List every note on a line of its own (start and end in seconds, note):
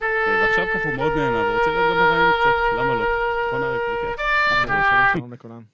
0.00 0.99 A4
0.99 4.17 A#4
4.17 4.67 D5
4.67 5.16 G4